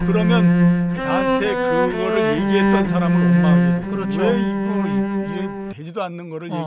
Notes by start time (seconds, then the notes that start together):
0.00 F3
0.97 C4
1.43 B3
1.91 A3
2.37 G3
2.86 F3
3.82 G3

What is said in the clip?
그러면 나한테 그거를 얘기했던 사람을 원망하게 되죠. 그렇죠. 왜 이거 이, 이 되지도 않는 거를 어.